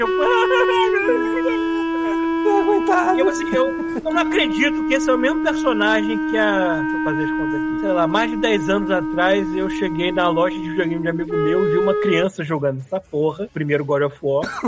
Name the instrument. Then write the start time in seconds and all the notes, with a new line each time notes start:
clarinet
0.03 F#4
1.00 E4
4.01 D#4
11.28 G#4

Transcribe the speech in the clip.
Eu... Coitado. Eu, assim, eu, eu não acredito que esse é o mesmo personagem que a. Deixa eu fazer as contas aqui. Sei lá, mais de 10 anos atrás eu cheguei na loja de videogame de amigo meu e vi uma criança jogando essa porra, primeiro God of War.